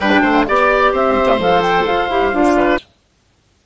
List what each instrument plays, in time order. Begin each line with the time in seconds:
0.00 bassoon G3, clarinet D4, oboe B4, flute G5
0.22 bassoon A3, oboe C5
0.46 bassoon B3, clarinet G4, flute D5, oboe D5
0.92 bassoon C4, oboe C5, flute E5
1.39 bassoon F3, clarinet A4, flute F5
1.62 flute G5
1.85 bassoon F4, flute F5
2.09 bassoon E4, clarinet G4
2.33 bassoon D4, clarinet F4
2.56 oboe B4